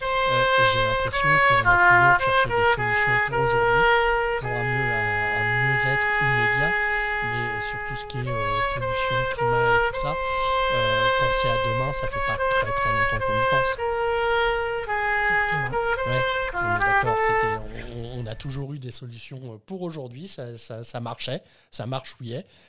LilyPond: \new Staff \with { instrumentName = "oboe" } { \time 4/4 \tempo 4 = 109 c''2 cis''4 f'4 | c''8 ais'8 gis'4 ais'2 | gis'1~ | gis'2. cis''4 |
c''4 ais'4 c''2~ | c''2 cis''8 c''8 cis''4 | c''4 ais'2 gis'4~ | gis'8 ais'8 c''4 f'8 g'8 a'4 | }